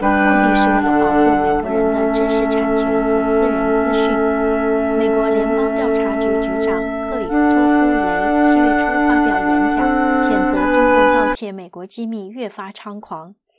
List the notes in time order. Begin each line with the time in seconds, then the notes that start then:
0.00 G3 D4 B4 G5
0.81 D3 A4 F#5
1.58 A3 E5
1.66 C#4
7.28 D4 F#5
9.77 C4
10.54 B3 B4 G#5